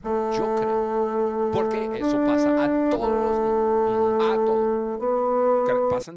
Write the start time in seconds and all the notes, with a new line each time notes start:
0.03 A3
1.99 D4
3.00 A3
4.98 B3